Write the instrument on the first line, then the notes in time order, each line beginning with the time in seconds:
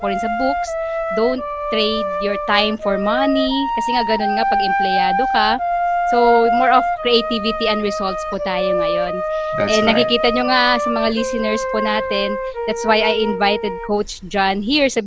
flute
0.00 F5
0.65 E5
1.36 D5
2.78 D#5
3.49 A#5
4.18 G5
5.58 F5
6.96 D#5
8.37 D5
9.06 D#5
10.42 D5
11.15 C5
12.54 A#4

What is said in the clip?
ko rin sa books. Don't trade your time for money. Kasi nga ganun nga pag empleyado ka. So, more of creativity and results po tayo ngayon. That's and right. nakikita nyo nga sa mga listeners po natin, that's why I invited Coach John here sa